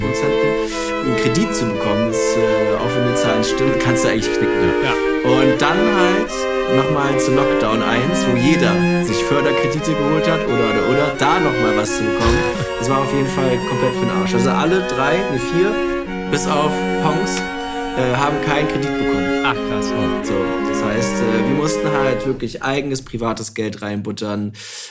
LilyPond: <<
  \new Staff \with { instrumentName = "violin" } { \time 4/4 \tempo 4 = 86 c''4 e''4. d''8 c''4 | d''4 c''4 ais'4. c''8 | d''4 dis''4 c''4 dis''4 | gis''4 cis''4 dis''4 f''4 |
fis''4 gis''4 ais''2~ | ais''4 gis''2 fis''4~ | fis''2. f''4 | dis''4 cis''2 c''4 | }
  \new Staff \with { instrumentName = "violin" } { \time 4/4 a'4 b'8 a'8 b'4 a'4 | g'2 gis'4 g'8 a'8 | b'4 c''4 g'4 c''4~ | c''4 ais'4 c''4 cis''8 c''8 |
ais'8 c''8 cis''2~ cis''8 b'8 | cis''8 ais'8 dis''4 cis''4 ais'4~ | ais'2 gis'2~ | gis'8 fis'8 f'4 ais'4 gis'4 | }
  \new Staff \with { instrumentName = "viola" } { \time 4/4 e'1 | d'4 e'4 f'4 dis'4 | f'4 g'4 dis'8 d'8 c'4 | f'2 gis'2 |
fis'4 f'4 fis'2~ | fis'2 f'4 cis'4~ | cis'2 dis'4 cis'4 | c'4 cis'4 dis'2 | }
  \new Staff \with { instrumentName = "cello" } { \time 4/4 a4 gis2 a4 | b4 c'4 d'4 dis'4 | d'4 c'4. ais8 gis8 g8 | f4 ais4 gis4 cis'4 |
dis'4 cis'8 b8 ais8 gis8 fis8 gis8 | fis4 b4 cis'4 fis4~ | fis4 ais4 c'4 cis'4 | gis4 ais8 gis8 g4 gis4 | }
>>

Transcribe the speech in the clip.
Produzenten, einen Kredit zu bekommen, ist, äh, auch wenn die Zahlen stimmen, kannst du eigentlich knicken. Ja. Ja. Und dann halt nochmal zu Lockdown 1, wo jeder sich Förderkredite geholt hat oder oder oder, da nochmal was zu bekommen. Das war auf jeden Fall komplett für den Arsch. Also alle drei, nee, vier, bis auf Pongs, äh, haben keinen Kredit bekommen. Ach, krass. Oh. So, das heißt, äh, wir mussten halt wirklich eigenes privates Geld reinbuttern,